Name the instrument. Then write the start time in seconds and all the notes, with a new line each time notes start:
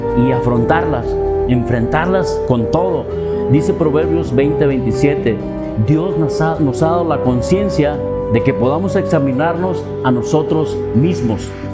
horn
0.00 A#4
0.50 A4
1.01 G4
1.51 F4
1.78 G4
2.02 A4
2.55 A#4
3.03 G#4
3.79 G4
4.27 G#4
4.74 G4
5.30 D#4
5.83 G#4
6.57 F#4
7.07 B4
7.31 C#5
7.82 B4
8.82 C#5
9.33 B4
9.60 A4
9.84 G#4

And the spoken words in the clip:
y afrontarlas, enfrentarlas con todo. Dice Proverbios 20:27, Dios nos ha, nos ha dado la conciencia de que podamos examinarnos a nosotros mismos.